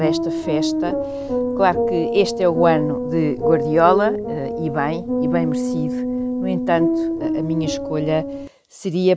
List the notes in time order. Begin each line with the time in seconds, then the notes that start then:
0.00 E4
0.42 D#4
0.88 C#4
1.28 B3
1.73 A#3
2.54 B3
3.40 A#3
3.82 G#3
4.24 A#3
5.07 B3
6.76 E4
7.20 D#4
7.63 C#4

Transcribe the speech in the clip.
a esta festa, claro que este é o ano de Guardiola, uh, e bem, e bem merecido, no entanto, a minha escolha seria